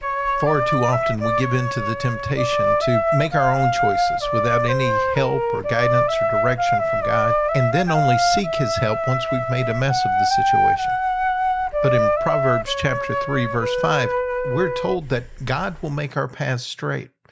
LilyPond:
\new Staff \with { instrumentName = "flute" } { \time 4/4 \tempo 4 = 128 cis''4 d''4 e''8 d''8 cis''4~ | cis''4 d''4 e''4 f''4~ | f''4 d''4 c''4 ais'4 | d''4 e''4 f''8 e''8 d''4 |
e''8 f''16 g''16 f''4 e''2~ | e''4 fis''4 g''4 fis''4~ | fis''4 d''4 e''4 cis''4~ | cis''4 b'2. | }